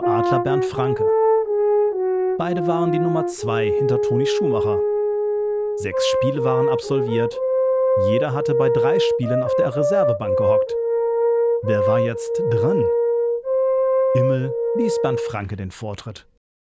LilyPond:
\new Staff \with { instrumentName = "horn" } { \time 4/4 \tempo 4 = 125 f'4 fis'8 gis'8 a'4 gis'4 | fis'4 f'2 gis'4~ | gis'1~ | gis'16 c''4 ais'4 gis'8 ais'8 c''8.~ |
c''4~ c''16 ais'2 dis''8 c''16~ | c''16 d''4 c''4 ais'4.~ ais'16~ | ais'16 c''4 ais'2~ ais'8. | c''2 ais'2 | }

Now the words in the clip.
Adler Bernd Franke. Beide waren die Nummer zwei hinter Toni Schumacher. Sechs Spiele waren absolviert. Jeder hatte bei drei Spielen auf der Reservebank gehockt. Wer war jetzt dran? Immel ließ Bernd Franke den Vortritt.